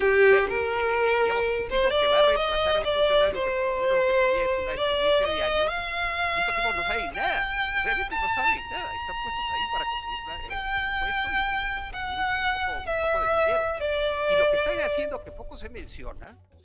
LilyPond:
\new Staff \with { instrumentName = "violin" } { \time 4/4 \tempo 4 = 126 g'4 ais'2~ ais'8 c''8 | d''4 dis''4 d''4 c''4~ | c''2 d''4 dis''4 | f''2. g''4~ |
g''4 a''4 ais''2~ | ais''2 g''2~ | g''4 fis''2 e''4~ | e''4 d''2. | }